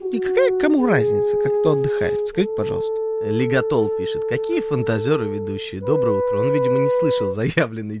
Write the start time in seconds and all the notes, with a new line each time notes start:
0.00 F#4
0.77 G#4
2.33 A4
5.81 B4